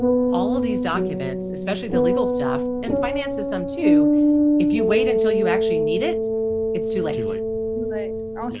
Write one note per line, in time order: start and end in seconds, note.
0.00 0.94 B3
0.94 1.89 F#3
1.91 2.87 B3
2.89 3.81 C#4
3.81 4.75 D4
4.75 8.55 A3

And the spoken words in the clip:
all of these documents, especially the legal stuff and finances, some too, if you wait until you actually need it, it's too late. Too late. Too late. Oh, yeah.